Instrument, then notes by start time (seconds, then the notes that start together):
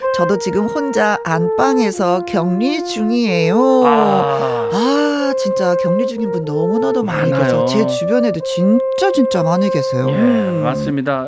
horn
0.00 C5
0.32 A#4
1.30 A4
1.92 F4
3.24 A4
3.89 A#4
5.17 C5
6.15 A#4
6.43 A4
7.10 C5
7.77 D5
8.39 C5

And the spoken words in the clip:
저도 지금 혼자 안방에서 격리 중이에요. 아, 아, 진짜 격리 중인 분 너무나도 많이 많아요. 계세요. 제 주변에도 진짜, 진짜 많이 계세요. 예, 음. 맞습니다.